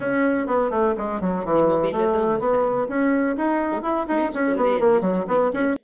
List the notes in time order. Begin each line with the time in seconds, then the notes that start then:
0.00 C#4
0.46 B3
0.70 A3
0.97 G#3
1.20 F#3
1.44 E3
1.91 A3
2.39 B3
2.88 C#4
3.36 D#4
3.82 E4
4.07 D#4
4.34 C#4
4.56 B3
4.79 A#3
5.01 F#3
5.27 B3
5.53 C#4